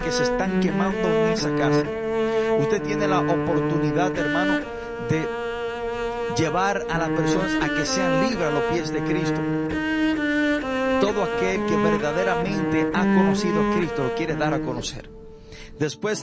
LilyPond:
\new Staff \with { instrumentName = "cello" } { \time 4/4 \tempo 4 = 130 b4 fis8 g8 a4 d4 | a2 d2~ | d4 d'4 ais2~ | ais2. dis4 |
dis'8 d'8 c'4 ais4 dis4~ | dis4 dis'4 d'4 c'4 | ais4 gis4 ais4 dis4 | g4 gis4 ais4 dis4 | }